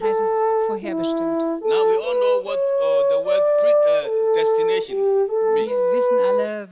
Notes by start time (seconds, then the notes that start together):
0.00 A4
0.82 E4
1.61 A4
2.03 B4
2.45 C#5
3.24 D5
4.03 A4
4.88 G4
5.28 A4
5.66 B4